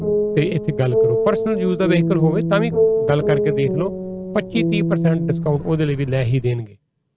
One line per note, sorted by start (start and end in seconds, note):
0.00 0.90 G#3
0.90 1.80 A3
1.80 2.71 E3
2.72 3.17 A3
3.20 3.64 G#3
3.64 4.53 F#3
4.53 5.44 E3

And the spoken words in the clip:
ਤੇ ਇੱਥੇ ਗੱਲ ਕਰੋ। ਪਰਸਨਲ ਯੂਜ਼ ਦਾ ਵਹੀਕਲ ਹੋਵੇ ਤਾਂ ਵੀ ਗੱਲ ਕਰਕੇ ਦੇਖ ਲਓ 25-30% ਡਿਸਕਾਊਂਟ ਉਹਦੇ ਲਈ ਵੀ ਲੈ ਹੀ ਦੇਣਗੇ।